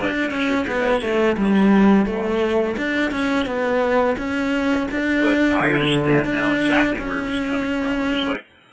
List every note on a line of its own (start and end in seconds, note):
0.00 0.30 D4
0.30 0.65 C#4
0.67 1.01 B3
1.01 1.36 A3
1.37 2.05 G3
2.05 2.75 A3
2.77 3.10 D4
3.10 3.45 C#4
3.46 4.15 B3
4.17 4.87 C#4
4.91 5.60 D4
5.60 6.24 D3
6.24 6.94 D4
6.98 8.35 C#4